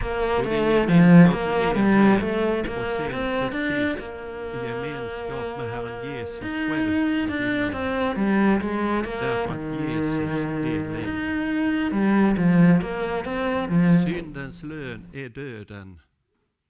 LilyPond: \new Staff \with { instrumentName = "cello" } { \time 4/4 \tempo 4 = 136 ais4 a4 f4 ais4 | g4 a4 ais4 c'4 | d'4 ais2.~ | ais2~ ais8 dis'4.~ |
dis'8 d'4 c'4 g4 gis8~ | gis8 ais4 dis2~ dis8~ | dis4 dis'2 g4 | f4 ais4 c'4 f4 | }